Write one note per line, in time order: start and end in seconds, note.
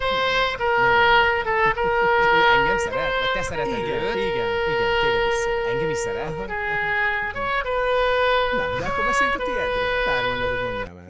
0.00 0.57 C5
0.59 1.45 A#4
1.45 1.74 A4
1.75 2.91 A#4
2.91 3.49 C5
3.54 6.48 A#4
6.48 7.34 G#4
7.34 7.63 C#5
7.64 8.82 B4
8.84 9.39 C#5
9.39 10.86 B4